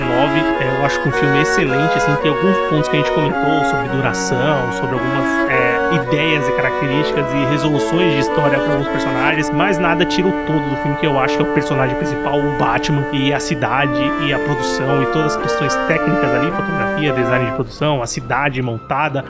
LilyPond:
<<
  \new Staff \with { instrumentName = "clarinet" } { \time 4/4 \tempo 4 = 109 cis''2 fis''4 f''4 | cis''4 dis''4 f''4 fis''4~ | fis''4 gis''4 fis''4 d''4~ | d''4 e''4 cis''4 d''4 |
e''4 fis''2.~ | fis''1~ | fis''4 a''2 f''4 | g''4 f''4 g''4 e''4 | }
  \new Staff \with { instrumentName = "flute" } { \time 4/4 gis'2 cis''4 b'4 | cis''4 b'8 ais'8 gis'4 ais'4~ | ais'4 cis''2 b'4~ | b'2 a'4. gis'8 |
a'1~ | a'1~ | a'4 d''4 a'4 d''4~ | d''2. c''4 | }
  \new Staff \with { instrumentName = "cello" } { \time 4/4 e'4 f'4 fis'4 gis'4 | fis'2 cis'2~ | cis'4 e'4 cis'4 fis'4~ | fis'4 e'2 d'4 |
e'4 d'2.~ | d'1~ | d'4. e'8 f'2 | ais'4 a'4 g'2 | }
  \new Staff \with { instrumentName = "bassoon" } { \time 4/4 cis'4 b4 ais4 gis4 | ais4 b4 cis'4 fis4~ | fis4 cis'4 ais4 b4~ | b8 a8 gis4 a4 b4 |
cis'4 d'2 d4~ | d1~ | d4 d'4. c'8 ais8 a8 | ais8 c'8 d'4 g4 c'4 | }
>>